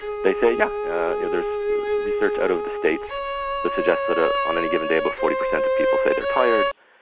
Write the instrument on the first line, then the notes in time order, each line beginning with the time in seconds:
violin
0.00 G#4
3.09 C#5
5.17 C5
6.21 C#5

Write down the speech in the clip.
they say, yeah, uh, you know, there's uh, research out of the states that suggests that uh, on any given day, about 40% of people say they're tired,